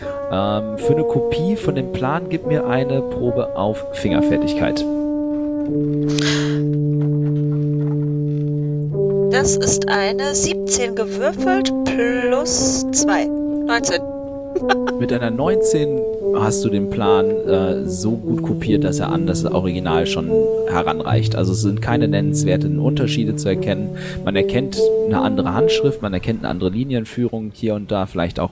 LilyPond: \new Staff \with { instrumentName = "tuba" } { \time 4/4 \tempo 4 = 74 cis'4 ais4 fis4 b4 | cis'4 d'2 d4~ | d2. g4~ | g2 c'4 b8 c'8 |
d'4 cis'4 b4 a4 | g4 a8 g8 fis8 e8 d8 e8 | fis8 g8 a4 a,4 d4~ | d4 fis4 g8 a8 c'8 a8 | }